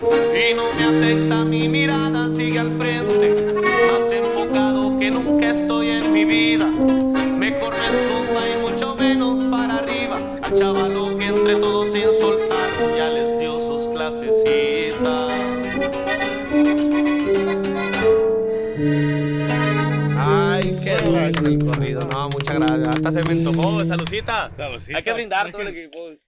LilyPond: \new Staff \with { instrumentName = "tuba" } { \time 4/4 \tempo 4 = 80 ais4 dis2. | gis4 ais4 c'4 d'4 | dis'4 c'4 cis'8 b8 ais4 | c'4 cis'4 g4 gis4 |
a4 ais2 a4 | b4 cis'4 d'4 g4 | a4 d2 g8 fis8 | e8 d8 cis4 dis4 e4 | }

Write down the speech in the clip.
y no me afecta mi mirada, sigue al frente. Más enfocado que nunca estoy en mi vida. Mejor no es copa y mucho menos para arriba. Al chavalo que entre todos insultaron ya les dio sus clasecitas. Ay, qué bueno con el corrido. No, muchas gracias. Hasta se me antojó. Salucita. Saludcita. Hay que brindar todo el equipo.